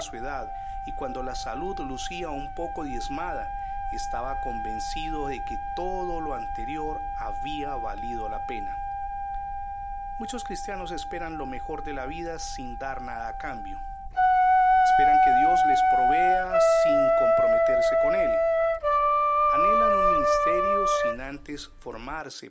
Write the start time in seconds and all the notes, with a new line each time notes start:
0.00 G5
14.14 F#5
16.48 E5
18.82 D5